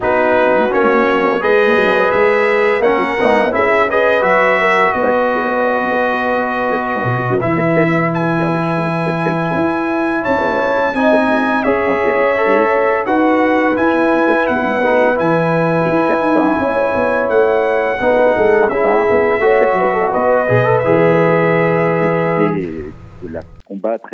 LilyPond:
<<
  \new Staff \with { instrumentName = "trumpet" } { \time 4/4 \tempo 4 = 85 b'4 cis''4 dis''4 e''4 | fis''4 e''8 dis''8 e''4 dis''4~ | dis''2~ dis''8 e''4 gis''8~ | gis''2~ gis''8 a''4 gis''8~ |
gis''8 e''2 fis''4 gis''8~ | gis''8 fis''4 gis''2~ gis''8~ | gis''8 fis''2 e''4.~ | e''8 dis''4 e''2~ e''8 | }
  \new Staff \with { instrumentName = "horn" } { \time 4/4 fis'2 b'2 | ais'4 gis'8 b'4 ais'8 b'4~ | b'1~ | b'2~ b'8 cis''4 dis''8~ |
dis''8 cis''2 b'4.~ | b'2.~ b'8 cis''8~ | cis''4. b'8 a'8 gis'4 cis''8 | b'16 a'16 b'2.~ b'8 | }
  \new Staff \with { instrumentName = "trombone" } { \time 4/4 dis'4 cis'4 gis'2 | cis'8 dis'8 e'8 gis'8 fis'2~ | fis'2~ fis'8 e'4.~ | e'2.~ e'8 dis'8~ |
dis'8 gis'4 a'4 fis'4 e'8~ | e'4 dis'8 e'2~ e'8~ | e'4. dis'4 e'4 fis'8~ | fis'4 gis'16 a'16 gis'2~ gis'8 | }
  \new Staff \with { instrumentName = "tuba" } { \time 4/4 b4 ais4 gis8 fis8 gis4 | ais8 b8 cis'4 fis4 b4~ | b2 b,8 e4.~ | e4. e'4 cis'4 c'8~ |
c'8 cis'2 dis'4 e'8~ | e'8 b4 e4 e'8 dis'8 cis'8 | b8 a4 b8 gis8 cis'8 b8 a8 | fis8 b8 b,8 e2~ e8 | }
>>